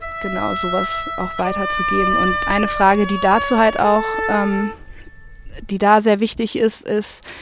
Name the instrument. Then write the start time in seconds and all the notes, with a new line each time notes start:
oboe
0.00 E5
1.43 D5
2.87 C#5
3.82 A4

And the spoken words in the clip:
genau, sowas auch weiterzugeben. Und eine Frage, die dazu halt auch, ähm, die da sehr wichtig ist, ist,